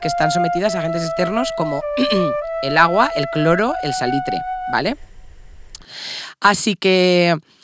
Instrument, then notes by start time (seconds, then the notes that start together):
flute
0.00 F5
0.61 E5
1.81 D5
2.41 E5
3.63 F#5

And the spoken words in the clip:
que están sometidas a agentes externos como el agua, el cloro, el salitre, ¿vale? Así que,